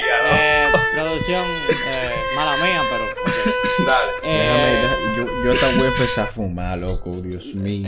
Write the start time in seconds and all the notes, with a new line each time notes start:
0.00 A4
1.04 B4
2.09 C5
3.16 B4
4.21 C5
5.25 B4